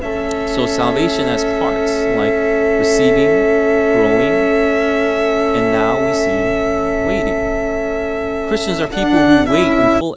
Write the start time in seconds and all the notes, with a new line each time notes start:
0.00 A3 C#4 A4 E5
8.91 D4 F#5
9.46 C#4 E4 E5